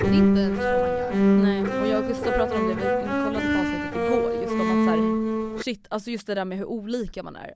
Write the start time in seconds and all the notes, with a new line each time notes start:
0.02 G3
0.56 B3
1.10 G3
1.67 C4
2.25 B3
2.50 A3
2.79 B3
3.06 C#4
3.37 D4
3.92 A#3
4.48 A3